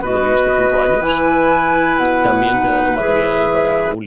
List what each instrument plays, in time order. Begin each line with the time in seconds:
0.00 bassoon B3, clarinet F#4, oboe B4, flute D#5
0.99 bassoon E3, clarinet E4, flute G#5
1.97 bassoon B2, flute F#5
2.48 clarinet D#4
2.95 bassoon E3, clarinet G#4, flute E5